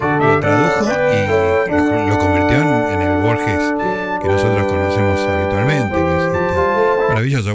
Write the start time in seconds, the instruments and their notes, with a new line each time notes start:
0.00 tuba D3, trombone F#4, horn A4, trumpet D5
0.20 trombone G4, trumpet E5
0.40 tuba D4, trombone A4, horn D5, trumpet F#5
0.64 tuba C#4
0.86 tuba B3, trombone B4, trumpet G5
1.27 tuba A3, trombone E4, horn C#5
1.67 trombone D4, tuba D4, horn A4, trumpet F#5
3.78 tuba F#3, trumpet A5
4.21 tuba G3, horn B4, trumpet G5
5.89 tuba E3, trombone G4, horn C5
6.33 tuba F3, trumpet A5
6.53 tuba G3, trombone F4
6.74 tuba A3
6.99 trombone E4